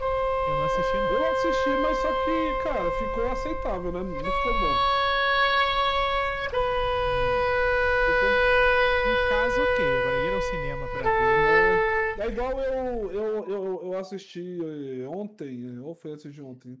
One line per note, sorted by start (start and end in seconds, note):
0.00 4.22 C5
4.22 6.49 C#5
6.52 11.03 B4
11.03 12.16 A4